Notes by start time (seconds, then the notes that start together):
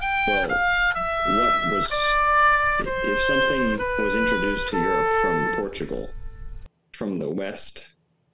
0.00 G5
0.48 F5
0.94 E5
1.90 D5
2.85 C5
3.78 B4
4.72 A4